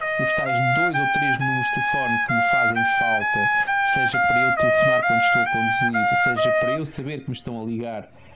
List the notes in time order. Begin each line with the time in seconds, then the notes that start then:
0.00 D#5
0.45 F5
0.93 G5
1.39 G#5
2.28 F5
2.75 G5
3.20 G#5
3.66 G5
4.12 F5
4.56 D#5
5.02 F5
5.45 G5
5.93 F5
6.36 D#5